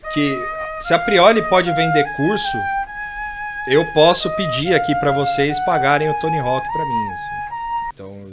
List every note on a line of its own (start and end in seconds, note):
0.03 0.83 D#5
0.83 1.22 F5
1.22 1.63 D#5
1.65 2.05 F5
2.05 2.44 G#5
2.44 2.85 G5
2.86 4.19 G#5
4.19 4.60 D#5
4.64 5.46 F5
5.46 5.87 F#5
5.87 6.69 G#5
6.69 7.08 A#5
7.08 7.49 G#5
7.50 7.91 A#5